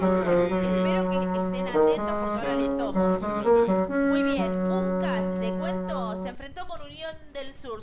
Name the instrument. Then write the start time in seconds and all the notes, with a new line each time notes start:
bassoon
0.00 F#3
0.24 F3
0.49 F#3
1.72 D#3
1.96 G#3
2.40 C#3
2.94 F#3
3.21 G#3
3.43 A#3
3.66 F#3
3.88 C#4
4.37 F#3